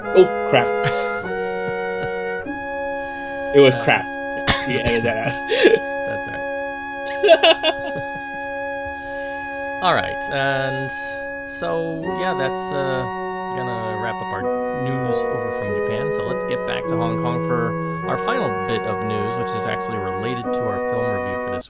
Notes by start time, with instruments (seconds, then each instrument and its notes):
0.00 tuba G#3, trombone G#4, horn B4, trumpet F5
1.22 tuba F#3, trombone A#4, horn C#5, trumpet F#5
2.43 tuba C#4, trombone F4, trumpet G#5
12.01 tuba F#3, trombone F#4, trumpet A#5
14.39 tuba B3, horn B4, trumpet D#5
15.04 tuba A#3
15.64 tuba G#3, trombone G#4
16.24 tuba F#3
16.82 tuba E3, trumpet C#5
18.01 tuba F#3, trombone F#4, horn A#4
20.43 tuba B3, horn B4, trumpet D#5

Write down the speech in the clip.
Oh crap! it was crap. Yeah. You edit that out. That's all right. all right, and so yeah, that's uh, gonna wrap up our news over from Japan. So let's get back to Hong Kong for our final bit of news, which is actually related to our film review for this